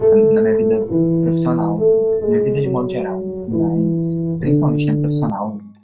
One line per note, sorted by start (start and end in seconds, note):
0.00 0.86 A3
0.90 1.78 E3
1.78 2.21 A3
2.21 2.63 G#3
2.63 3.51 F#3
3.52 4.40 E3
4.43 5.30 D3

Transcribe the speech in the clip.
Na minha vida profissional, assim, na minha vida de modo geral, né? mas principalmente na profissional,